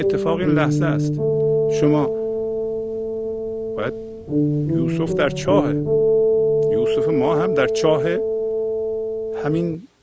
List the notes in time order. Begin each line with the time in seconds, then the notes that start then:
0.00 G3
0.43 D3
1.17 A3
4.28 D3
4.66 E3
5.06 F#3
5.47 D3
5.84 A3